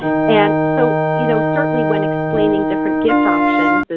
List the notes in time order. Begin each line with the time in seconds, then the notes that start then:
0.00 D#3 D#4 A#4 G5
2.33 D#4
3.07 D4 F4 F5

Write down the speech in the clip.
And so, you know, certainly when explaining different gift options,